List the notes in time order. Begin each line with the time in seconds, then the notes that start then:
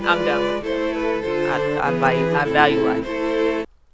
0.00 G#3 F4 B4 D5
0.62 A3 E4 A4 C5
0.93 B4
1.22 D3 F4 C5
1.56 D4
1.81 E3 B3 G#4 B4
2.12 C4
2.29 D4
2.43 A2 C4 E4 A4
3.02 A3 E4 A4 C5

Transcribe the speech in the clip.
I'm done with the jokes. Okay, I I value I value life.